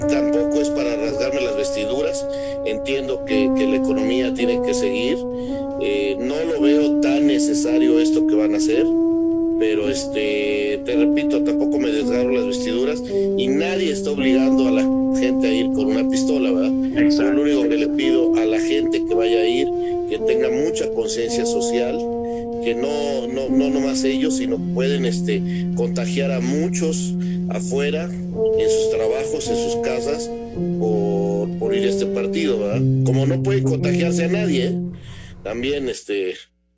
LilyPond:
\new Staff \with { instrumentName = "tuba" } { \time 4/4 \tempo 4 = 55 d'4 cis'2 c'4 | b4 cis'4 d'4 dis'4 | e'4 cis'4 d'4 b4 | g4 c'2~ c'8 d'8~ |
d'8 e'4 f'4 a4 ais8~ | ais4. c'4 f4.~ | f2 a4 ais4 | f4 g4 c4 f4 | }